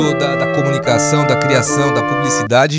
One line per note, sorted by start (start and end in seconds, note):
0.00 0.84 E3
0.00 0.83 G4
0.00 0.83 C#5
0.00 0.82 E5
0.83 1.66 D3
0.83 1.65 A4
0.83 1.64 D5
0.83 1.66 F5
1.64 2.47 D4
1.64 2.47 F4
1.64 2.05 A4
1.64 2.47 D5
2.06 2.47 B4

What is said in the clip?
Do, da, da comunicação, da criação, da publicidade